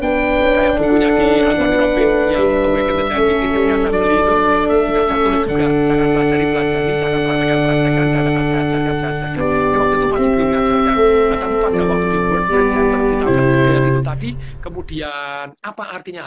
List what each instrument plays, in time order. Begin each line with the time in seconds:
0.00 tuba B3, viola D4, horn B4, oboe G5
0.41 tuba C#4
0.77 tuba D4, horn A4, oboe F#5
1.17 tuba C#4
1.57 tuba B3, horn B4
1.96 tuba A3
2.34 tuba G3, oboe E5
3.12 tuba A3, viola C#4, horn A4
3.54 tuba G3
3.90 tuba F#3, viola D4, oboe D5
4.68 tuba A3, oboe E5
5.07 viola C#4
5.47 tuba D3, viola D4, oboe F#5
9.35 tuba B3, horn G4, oboe D5
10.14 viola C4, tuba C4, oboe E5
10.94 tuba A3, horn A4
11.71 tuba F3, oboe D5
12.48 tuba G3, viola B3, horn G4
13.24 tuba C3, viola E4, oboe C5